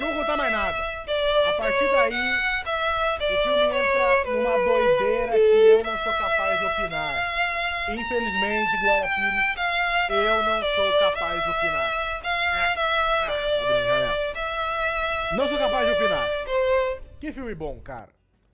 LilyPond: \new Staff \with { instrumentName = "violin" } { \time 4/4 \tempo 4 = 113 e''2 d''4 cis''4 | fis''4 e''4 d''4 cis''4 | b'2 a'4 e''4~ | e''4 f''2 ais''4 |
a''4 g''4 f''4 e''4 | d''4 e''2 f''4 | e''4 d''2 e''4~ | e''4 d''2 c''4 | }